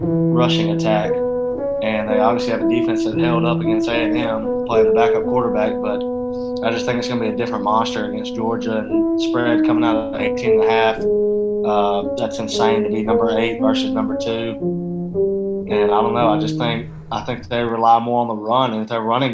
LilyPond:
\new Staff \with { instrumentName = "tuba" } { \time 4/4 \tempo 4 = 115 e2 b4 cis'4 | b4 e'4 e4 e'8 dis'8 | cis'8 b8 a4 b2~ | b1~ |
b4 e'4 dis'4 cis'8 b8 | a4 gis2 cis'4 | gis4 ais4 c'4 cis'4 | f4 g4 gis4 dis4 | }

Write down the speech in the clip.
rushing attack, and they obviously have a defense that held up against A and M playing the backup quarterback. But I just think it's going to be a different monster against Georgia and spread coming out of 18 and a half. Uh, that's insane to be number eight versus number two. And I don't know. I just think I think they rely more on the run, and if their running